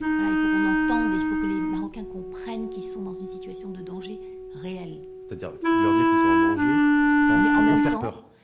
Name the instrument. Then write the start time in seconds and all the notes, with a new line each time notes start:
clarinet
0.00 D#4
1.88 F#4
5.62 E4
6.56 D4